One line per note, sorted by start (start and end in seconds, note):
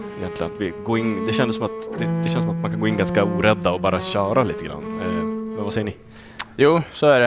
0.00 0.97 G#3
0.97 1.94 A3
1.96 2.89 E3
2.89 3.86 F3
3.88 4.36 F#3
4.36 4.83 G#3
4.83 5.80 A3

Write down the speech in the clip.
egentligen? Att vi går in, det, kändes som att, det, det känns som att man kan gå in ganska orädda och bara köra lite grann. Eh, men vad säger ni? Jo, så är det.